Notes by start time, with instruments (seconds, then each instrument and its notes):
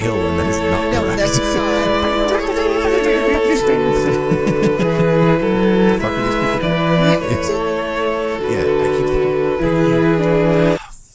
0.00 cello A3, viola E4, violin A4 C#5
1.20 cello G#3, violin B4 D5
2.38 cello A3, violin A4 C#5
3.60 cello D3, viola F#4, violin B4
4.79 cello E3, viola E4, violin G#4
5.40 cello F#3, violin A4
5.99 cello G#3, violin B4 E5
6.61 cello E3, violin D5
7.19 cello A3, violin C#5
7.52 violin A4
8.38 cello D3, viola F#4, violin B4
9.59 cello E3, viola E4, violin G#4
10.18 viola D4